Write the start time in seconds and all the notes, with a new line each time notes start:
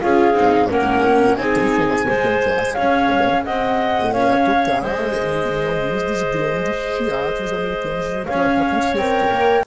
0.00 C#4 F4 G#4 F5
0.33 C4 D#4
0.68 A#3 C#4 A#4 F#5
1.35 C4 D#4 G#4 G#5
2.06 G#3 G#4 C5
2.73 C#4 C#5 F5
3.44 C4 D#5 F#5
4.12 C#4 C#5 F5
4.81 G#3 C5 D#5
8.25 C#4 C#5 F5
8.95 C4 A#4 G5
9.31 A#3